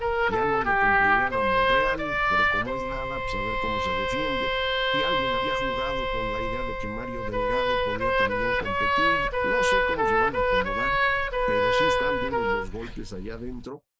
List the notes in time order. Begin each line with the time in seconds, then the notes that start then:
0.00 A#4
0.31 A4
0.65 G4
1.31 C5
1.98 D5
2.66 C5
7.32 B4
7.99 C5
8.29 B4
8.64 C#5
9.32 B4
9.97 A4
10.33 B4
10.64 C#5
11.32 B4
12.31 A#4